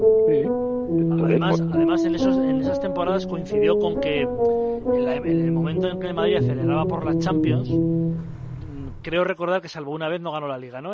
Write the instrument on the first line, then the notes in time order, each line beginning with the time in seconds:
tuba
0.00 A3
0.44 B3
0.87 E3
1.73 E4
2.18 C4
2.63 C#4
3.05 F#3
3.50 G#3
3.95 C#4
4.16 B3
4.37 A#3
4.85 B3
5.24 E3
5.75 F#3
6.17 G#3
6.38 B2
6.59 E3
6.81 F#3
7.04 E3
7.26 D#3
7.46 B2
7.69 E3